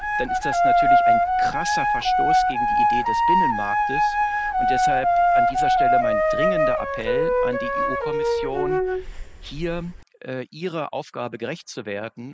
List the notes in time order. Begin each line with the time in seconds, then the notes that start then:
0.00 G#5
0.26 F#5
0.41 G#5
0.52 F5
1.25 F#5
1.51 G#5
2.02 F#5
2.53 G#5
3.04 A#5
3.51 G#5
4.51 F#5
5.02 F5
5.52 F#5
5.77 F5
6.01 D#5
6.77 C#5
7.05 B4
7.52 C#5
8.00 A#4
8.51 F#4